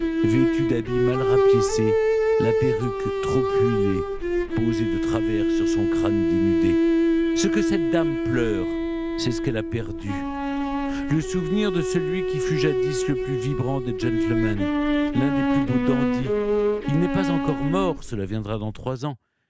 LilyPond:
\new Staff \with { instrumentName = "viola" } { \time 4/4 \tempo 4 = 107 e'4. fis'8 g'4 a'4~ | a'4 g'2~ g'8 f'8 | e'1~ | e'1~ |
e'2 cis'2 | fis'1~ | fis'4 e'4 d'4 cis'4 | b4 gis4 cis'2 | }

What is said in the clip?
vêtu d'habits mal rapiécés, la perruque trop huilée, posée de travers sur son crâne dénudé. Ce que cette dame pleure, c'est ce qu'elle a perdu. Le souvenir de celui qui fut jadis le plus vibrant des gentlemen, l'un des plus beaux dandys. Il n'est pas encore mort, cela viendra dans trois ans,